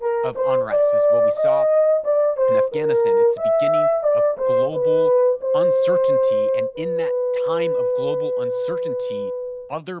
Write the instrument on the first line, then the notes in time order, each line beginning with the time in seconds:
horn
0.00 A#4
0.35 C5
0.70 D5
1.35 D#5
2.04 D5
2.37 C5
2.72 A#4
3.36 E5
4.03 D5
4.37 C5
4.72 B4
5.41 C5
6.74 B4